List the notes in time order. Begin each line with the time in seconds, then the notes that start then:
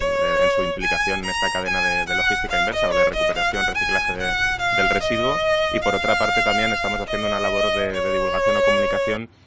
0.00 C#5
0.80 G#5
1.23 A#5
1.65 G#5
2.06 F#5
2.50 F5
2.72 D#5
2.91 C#5
3.13 D#5
3.35 F5
3.53 F#5
3.74 G#5
4.20 F#5
4.58 F5
5.00 D#5
5.81 F5
7.07 D#5
7.94 C#5